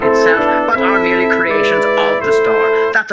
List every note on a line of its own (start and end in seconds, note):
0.00 0.37 A3
0.00 0.36 C4
0.00 0.73 E4
0.00 0.72 A4
0.36 0.74 B3
0.36 0.73 D4
0.72 1.47 C4
0.72 2.94 E4
0.72 1.49 A4
0.72 1.46 E5
1.47 2.21 G#3
1.47 2.23 B4
1.47 2.21 D5
2.21 2.94 A3
2.21 2.94 A4
2.21 2.94 C5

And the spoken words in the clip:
itself, but are merely creations of the star. That's